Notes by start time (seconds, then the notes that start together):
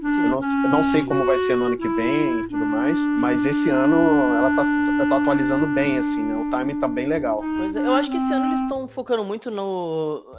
0.00 D4
0.37 C#4
1.07 F#4
1.77 E4
2.49 D4
7.38 D#4
7.72 D4
8.06 C4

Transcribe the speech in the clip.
Sim. Eu não, eu não sei como vai ser no ano que vem e tudo mais, mas esse ano ela tá, tá atualizando bem, assim, né? O time tá bem legal. Pois é, eu acho que esse ano eles estão focando muito no.